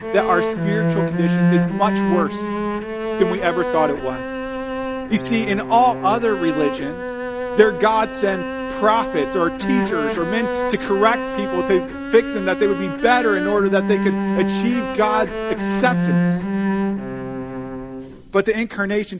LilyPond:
\new Staff \with { instrumentName = "cello" } { \time 4/4 \tempo 4 = 106 a4 e4 f4 g4 | gis4 a4 b4 c'4~ | c'4 c2 c'4 | b2 c'2~ |
c'4 g8 a8 b4 c'4~ | c'4 cis'2 d'4 | g2 c'8 b8 a8 g8 | f4 g4 c2 | }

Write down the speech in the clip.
that our spiritual condition is much worse than we ever thought it was. You see, in all other religions, their God sends prophets or teachers or men to correct people, to fix them, that they would be better in order that they could achieve God's acceptance. But the incarnation